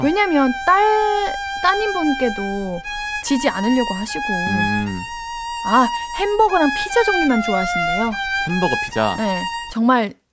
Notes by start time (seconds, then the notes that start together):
0.00 G5
2.83 G#5
3.25 A#5
4.07 G#5
4.86 A#5
6.49 G#5
6.88 G5
7.29 F5
8.11 G5
8.49 G#5
8.90 A#5